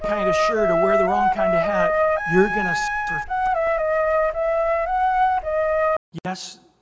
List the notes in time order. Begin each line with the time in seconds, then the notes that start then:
0.00 D#5
0.55 E5
1.07 F#5
1.36 E5
1.62 D#5
2.16 G#5
3.28 F#5
3.54 E5
3.77 D#5
4.33 E5
4.86 F#5
5.43 D#5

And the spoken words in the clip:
kind of shirt or wear the wrong kind of hat, you're going to suffer. Yes,